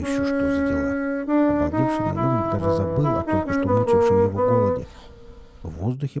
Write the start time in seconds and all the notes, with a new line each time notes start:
0.00 C#4
1.26 D4
1.71 D#4
2.15 E4
2.58 E3
3.02 E4
3.26 D#4
3.46 C#4
3.65 B3
3.85 A#3
4.35 B3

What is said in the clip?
еще что за дела?» Обалдевший наемник даже забыл о только что мучившем его голоде. В воздухе